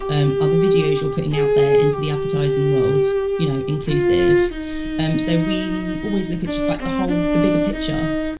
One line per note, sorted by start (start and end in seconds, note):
0.00 1.28 G4
1.31 1.93 G#4
1.93 3.87 G4
3.88 4.50 F4
4.50 6.44 D#4
6.46 6.78 D4
6.79 7.08 C4
7.08 7.72 D4
7.72 8.37 D#4